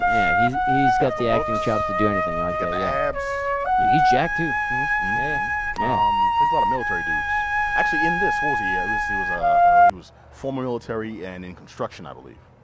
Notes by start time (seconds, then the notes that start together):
0.00 F5
0.52 F#5
1.07 D#5
3.13 C#5
3.65 F#5
4.17 G#5
5.76 A#5
6.77 G#5
9.40 F5